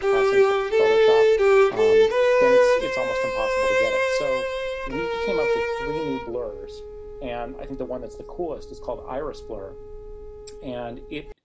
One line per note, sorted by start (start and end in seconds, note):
0.01 0.70 G4
0.70 1.38 A4
1.38 1.73 G4
1.76 2.10 A4
2.10 2.80 B4
2.80 4.89 C5
4.90 6.29 A#4
6.29 11.32 G#4